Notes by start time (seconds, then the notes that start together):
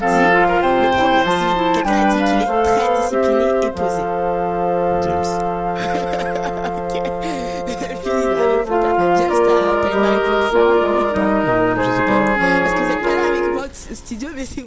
0.00 F3 C4 A4 F5
0.32 F4
0.48 A#4
0.60 C3 C5 G5
0.96 E4
1.25 F3 F4 A5
1.55 E4
1.83 G3 D4 B4 G5
2.19 F5
2.45 A3 A4 C5
2.80 B3
3.09 C4 G4 E5
3.70 F3 A4 F5
8.02 C4 G4 E5
8.36 A#3
8.64 A3 F4 F5
8.97 F3
9.28 A#3 A#4 D5
9.59 G#3
9.88 G3 G4 D#5
10.20 G#3
10.50 A#3 F4 D5
10.82 G#3
11.10 G3 D#4 D#5
11.44 D#3
11.75 G#3 G#4 C5
12.06 G3
12.34 F3 C#4 C#5
12.69 D#4
12.99 C#3 F4 A#4